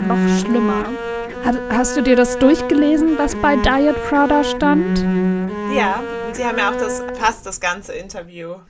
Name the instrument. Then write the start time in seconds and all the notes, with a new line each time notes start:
cello
0.00 F#3
0.42 G#3
0.85 A#3
1.32 B3
3.08 A#3
3.32 G#3
3.71 A#3
4.16 B3
4.61 F#3
5.48 G#3
5.91 A#3
6.37 B3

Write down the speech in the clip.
noch schlimmer. Hat, hast du dir das durchgelesen, was bei Diet Prada stand? Ja, und sie haben ja auch das fast das ganze Interview